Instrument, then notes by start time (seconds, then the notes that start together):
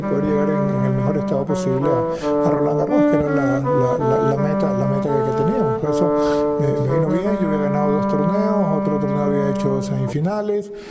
bassoon
0.01 G3
1.47 F#3
1.79 E3
2.20 D3
2.87 D4
3.24 C#4
3.63 B3
3.98 A3
4.35 G3
5.06 A3
5.82 D3
6.86 E3
7.05 F#3
7.23 G3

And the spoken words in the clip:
poder llegar en, el mejor estado posible a, a Roland Garros, que era la, la- meta, la meta que, teníamos. Por eso me, vino bien, yo había ganado dos torneos, otro torneo había hecho semifinales